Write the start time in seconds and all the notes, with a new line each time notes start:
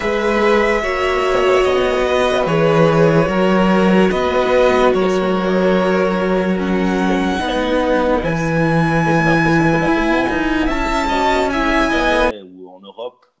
0.00 G#3 G#4 B4 E5
0.82 A#3 F#4 C#5
1.63 B3 D#5
2.07 B4
2.46 E3 G#4 C#5
3.25 F#3 F#4 A#4
4.10 B3 B4 D#5
4.93 F#3 A#4 C#5
6.57 C#4 F#5
7.39 B3 D#4 B4
8.23 E3 E4 G#5
9.85 E4
10.29 D#4
10.65 C#4 E5 A5
11.08 F#4 D#5
11.49 E4 E5 G#5
11.89 B3 D#5